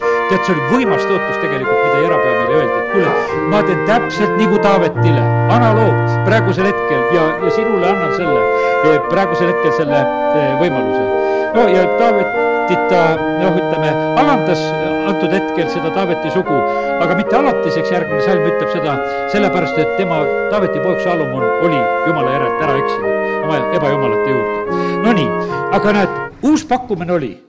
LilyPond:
<<
  \new Staff \with { instrumentName = "trumpet" } { \time 4/4 \tempo 4 = 73 d''4 dis''4 f''8 dis''8 d''4 | c''2 ais'2 | d''4 e''4 f''4 d''4 | g''2 f''2 |
g''1 | f''4 dis''2 f''4~ | f''4 dis''4 f''4 cis''4 | dis''8 cis''8 c''4 cis''4 ais'4 | }
  \new Staff \with { instrumentName = "horn" } { \time 4/4 ais'2 c''4. ais'8~ | ais'4 a'4 f'2 | ais'2 c''4 ais'4 | d''4 g'4 c''4 ais'4~ |
ais'2.~ ais'8. c''16 | cis''2 c''4 cis''4~ | cis''2 c''4 ais'4~ | ais'4 gis'2. | }
  \new Staff \with { instrumentName = "trombone" } { \time 4/4 f'4 g'4 f'4. g'16 gis'16 | g'4 f'8 dis'8 d'2 | f'4 g'4 f'2 | d'4 dis'2 d'4 |
dis'2. cis'8 dis'8 | f'8 cis'8 ais'4 gis'2 | ais'2 f'2 | dis'2 cis'8 dis'8 f'4 | }
  \new Staff \with { instrumentName = "tuba" } { \time 4/4 ais4 g4 a4 ais4 | dis4 f4 ais,2 | ais4 a8 g8 a4 ais4 | b4 c'8 ais8 gis4 ais4 |
dis2 dis'4 ais4 | gis4 g4 gis4 cis'8 c'8 | ais8 gis8 g4 a4 ais8 gis8 | g4 gis4 f4 cis4 | }
>>